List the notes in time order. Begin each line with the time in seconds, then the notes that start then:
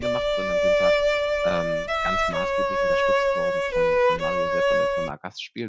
0.02 D5
1.87 E5
2.32 C#5
3.71 B4
4.19 C#5